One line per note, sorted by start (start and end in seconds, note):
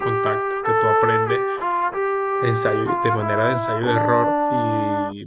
0.00 0.64 G4
0.64 1.27 A4
1.27 1.59 G4
1.60 1.92 F4
1.92 2.86 G4
2.86 3.18 F4
3.18 3.82 E4
3.85 5.12 D4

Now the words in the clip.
contactos, que tú aprendes ensayo, de manera de ensayo de error y